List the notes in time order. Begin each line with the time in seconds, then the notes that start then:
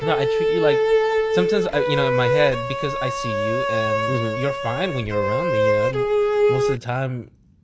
0.00 A4
1.72 B4
2.51 C#5
5.09 C5
5.92 G#4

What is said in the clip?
No, I treat you like sometimes I, you know, in my head because I see you and Mm-hmm. you're fine when you're around me. You know, most of the time